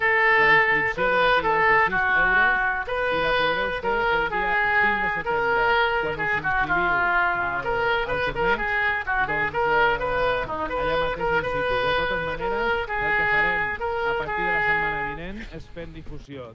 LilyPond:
\new Staff \with { instrumentName = "oboe" } { \time 4/4 \tempo 4 = 126 a'2 b'4 a'4 | fis'2 b'2 | ais'4 gis'2 ais'4~ | ais'4 gis'8 fis'8 f'2 |
ais'4 b'8 ais'8 gis'4 fis'8 gis'8 | ais'4 b'4 dis'8 b'4 ais'8 | b'2 ais'4 gis'4~ | gis'4 ais'4 gis'2 | }